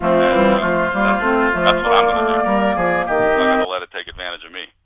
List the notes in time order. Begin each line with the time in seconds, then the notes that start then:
0.00 F3 A3 C4 F4
0.29 E3 G3
0.57 F3 A3 F4 C5
0.93 G3 A#3
1.19 A3 C4
1.51 F3 A3
1.82 A#3 D5
2.13 A3
2.44 G3 A#4
2.75 F3 G#4
3.06 D#3 G4 D#5
3.34 C4